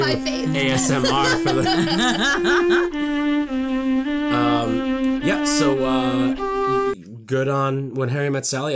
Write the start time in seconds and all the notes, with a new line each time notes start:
0.03 C4
1.15 E4
2.33 F4
2.91 D4
3.47 C4
4.04 D4
4.62 C4
5.21 D4
5.76 C4
6.38 G4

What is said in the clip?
my fates. ASMR for the. um. Yeah. So. uh y- y- Good on when Harry met Sally.